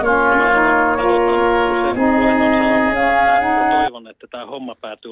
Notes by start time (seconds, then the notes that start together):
0.00 A#3 C#4 F4 C#5
0.51 D#4
0.97 F4 A#4
1.95 C4 D#4 G#4 D#5
2.89 C#4 F5
3.39 D#4 F#5